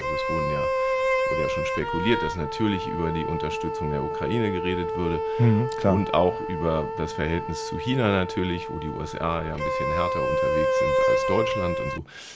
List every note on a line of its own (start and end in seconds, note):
0.00 1.80 C5
1.80 2.36 A#4
2.36 9.56 A4
9.58 11.98 C5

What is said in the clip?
Also es wurden ja wurde ja schon spekuliert, dass natürlich über die Unterstützung der Ukraine geredet würde mhm, und auch über das Verhältnis zu China natürlich, wo die USA ja ein bisschen härter unterwegs sind als Deutschland und so.